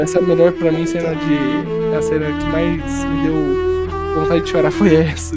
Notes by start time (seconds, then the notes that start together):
0.02 F#4
0.55 E4
1.13 D4
1.64 A3
2.21 D4
2.78 C#4
3.31 F#4
3.90 G4
4.44 F#4
4.73 E4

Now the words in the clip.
Essa é a melhor pra mim cena de. A cena que mais me deu vontade de chorar foi essa,